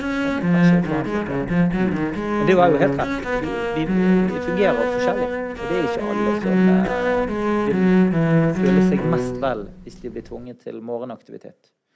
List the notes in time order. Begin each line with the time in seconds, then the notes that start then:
0.00 C#4
0.41 F3
0.85 D#3
1.05 G#3
1.27 C#3
1.49 F3
1.72 F#3
1.92 D#3
2.15 G#3
2.57 C#3
3.01 C#4
3.23 B3
3.43 A#3
3.87 F#3
4.29 B3
5.56 A#3
5.99 G#3
6.42 F#3
6.86 B3
7.28 G#3
7.71 F#3
8.11 E3
8.55 F#3
9.00 B2